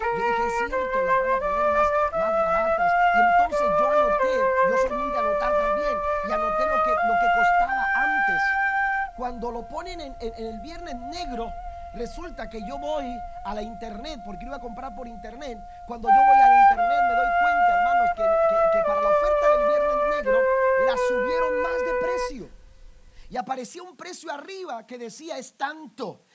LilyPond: \new Staff \with { instrumentName = "flute" } { \time 4/4 \tempo 4 = 86 ais'4 c''4 d''4 e''4 | f''4 d''4 c''4 d''4~ | d''4 dis''4 f''4 g''4~ | g''4 f''2.~ |
f''1~ | f''2. g''4 | f''2 e''4 d''4~ | d''4 c''4 b'2 | }